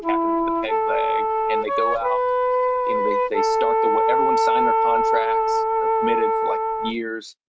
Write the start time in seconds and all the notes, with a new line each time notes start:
0.00 E4
0.66 A4
1.65 C#5
2.01 B4
3.30 A4